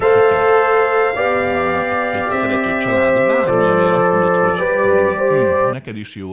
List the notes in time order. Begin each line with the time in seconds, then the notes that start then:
0.00 A3 A4 C5 F5
1.14 B3 G4 D5
2.31 C4 E5
2.89 C5
3.46 F3 A4 D5
4.58 G3 G4 B4
5.17 C5